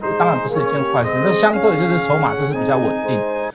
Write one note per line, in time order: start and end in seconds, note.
0.00 0.48 G#3
0.00 0.50 D#4
0.00 0.76 G#4
0.00 0.52 C5
0.48 0.99 A#3
0.48 1.02 C#4
0.48 1.02 C#5
0.77 1.02 G4
1.01 1.51 G#3
1.01 1.52 C4
1.01 3.02 G#4
1.01 1.53 D#5
1.52 2.53 C#4
1.52 2.54 C#4
1.52 2.28 F5
2.28 2.51 F#5
2.51 3.02 C4
2.51 3.50 D#4
2.51 3.50 G#5
3.02 3.50 G#3
3.02 3.50 C5